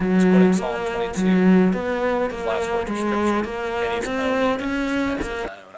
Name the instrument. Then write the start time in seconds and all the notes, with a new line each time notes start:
cello
0.00 F#3
0.57 A#3
1.16 F#3
1.73 B3
2.30 A#3
2.86 G#3
3.44 A#3
4.05 C4
4.59 C#4
5.21 A#3